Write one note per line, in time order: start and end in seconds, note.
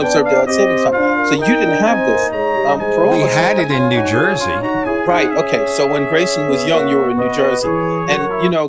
0.00 0.46 B3
0.00 0.46 D4
0.00 0.47 D5
0.00 0.23 G5
0.24 0.45 F5
0.45 0.92 C4
0.45 0.91 G4
0.45 1.16 C5
0.45 0.91 D#5
0.91 1.39 D4
0.91 1.38 F4
0.91 1.38 F5
1.16 1.85 A#4
1.39 1.62 D#4
1.39 3.69 D#4
1.39 1.85 G5
1.64 1.85 D4
1.85 2.08 C4
1.85 2.30 C5
1.85 2.31 G#5
2.10 2.32 A#3
2.30 2.54 G#3
2.30 2.76 C#5
2.30 2.78 A#5
2.54 2.77 G3
2.78 3.67 G#3
2.78 3.68 C5
2.78 4.62 G#5
3.67 3.90 C#4
3.67 3.92 F4
3.67 5.06 C#5
3.94 4.16 D#4
3.94 4.13 F#4
4.13 4.39 F4
4.13 4.36 G#4
4.39 4.59 C#4
4.39 4.62 F4
4.59 4.82 D#4
4.59 4.85 F#4
4.59 4.84 A#5
4.84 5.08 E4
4.84 6.70 G#4
4.84 5.07 G#5
5.07 5.32 D#4
5.07 5.30 C5
5.07 5.30 F#5
5.30 6.47 C#4
5.30 7.13 C#5
5.30 7.15 E5
6.47 6.70 B3
6.70 7.16 A#3
6.70 7.62 F#4
7.13 7.63 B3
7.13 8.05 B4
7.13 7.63 D#5
7.62 8.05 E3
7.62 8.08 G#4
7.62 8.53 C#5
8.05 8.52 F#3
8.05 8.30 F#4
8.05 8.53 A#4
8.30 8.53 E4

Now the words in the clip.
observe daylight savings time, so you didn't have this. Um, for all we us, had it in New Jersey. Right. Okay. So when Grayson was young, you were in New Jersey, and you know,